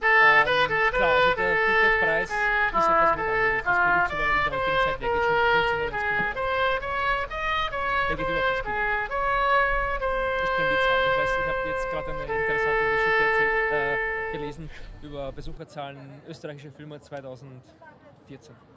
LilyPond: \new Staff \with { instrumentName = "oboe" } { \time 4/4 \tempo 4 = 132 a'4 b'8 a'8 b'4 a'4~ | a'4 gis'4 e'4 a'4 | f'4 d''4 c''4 ais'4~ | ais'4 gis'4 c''4 cis''4 |
dis''4 cis''4 c''4 gis'4 | cis''2 c''2~ | c''2. a'4~ | a'1 | }